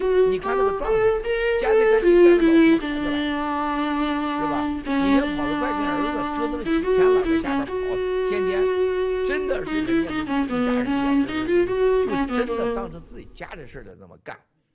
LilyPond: \new Staff \with { instrumentName = "viola" } { \time 4/4 \tempo 4 = 149 fis'4 g'4 a'4 ais'4 | a'4 f'4 e'4 d'4~ | d'1 | cis'4 d'2.~ |
d'8 e'8 fis'4 e'8 cis'8 fis'4~ | fis'1 | dis'8 e'8 dis'8 cis'8 b4 cis'4 | dis'8 f'8 fis'4 cis'8 b8 ais4 | }